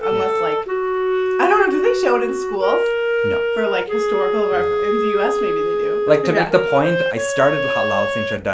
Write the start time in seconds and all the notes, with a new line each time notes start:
0.00 A4
0.65 F#4
2.59 A#4
3.87 G#4
6.50 A#4
6.81 C5
7.15 C#5